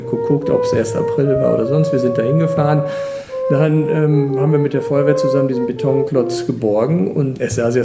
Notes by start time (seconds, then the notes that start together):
0.00 A#4
0.41 B4
0.80 A#4
1.23 D#5
1.62 C#5
3.28 C5
3.70 A#4
4.07 G#4
4.28 G4
4.48 A4
4.72 A#4
4.92 C5
5.51 A#4
5.75 A4
6.12 F4